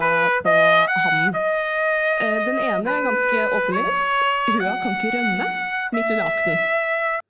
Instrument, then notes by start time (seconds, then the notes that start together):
trumpet
0.00 B4
0.44 D#5
0.87 F#5
1.33 D#5
2.85 B4
3.72 C#5
4.59 F#5
5.92 E5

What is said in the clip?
på hannen. Eh, den ene er ganske åpenlys. Hua kan ikke rømme midt under akten.